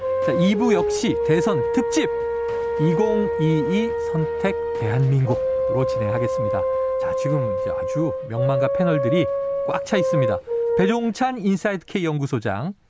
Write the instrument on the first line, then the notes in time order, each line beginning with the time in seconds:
horn
0.00 C5
0.51 G#4
1.02 A#4
5.24 C5
8.34 C#5
9.90 C5
10.47 A#4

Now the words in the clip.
자, 2부 역시 대선 특집 2022 선택 대한민국으로 진행하겠습니다. 자, 지금 이제 아주 명망가 패널들이 꽉 차 있습니다. 배종찬 인사이트 K 연구소장,